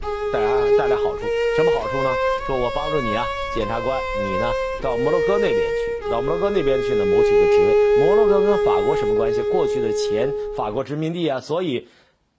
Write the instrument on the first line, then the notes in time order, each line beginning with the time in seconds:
viola
0.02 G#4
1.21 A#4
1.81 C5
2.38 C#5
3.60 C5
4.81 A#4
6.00 G#4